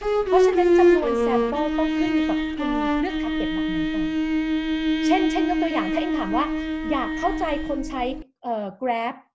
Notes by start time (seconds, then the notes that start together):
0.01 G#4
0.26 F#4
0.54 F4
1.02 A#3
1.54 D#4
2.58 D4
3.07 D#4